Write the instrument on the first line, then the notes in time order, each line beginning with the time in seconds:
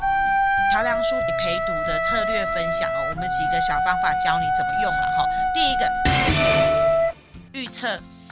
flute
0.00 G5
0.78 E5
3.16 F#5
6.32 E5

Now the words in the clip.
桥梁书你陪读的策略分享哦，我们几个小方法教你怎么用了哈。第一个，预测。